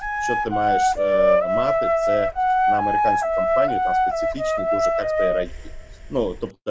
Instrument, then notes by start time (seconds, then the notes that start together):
flute
0.00 G#5
0.49 F#5
0.95 D5
1.40 E5
2.33 F#5
2.78 G#5
3.22 E5
3.67 F#5
4.11 E5
4.37 D#5
4.57 E5
5.01 D#5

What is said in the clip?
що ти маєш е, мати, це на американську компанію там специфічний дуже taxpayer ID. Ну тобто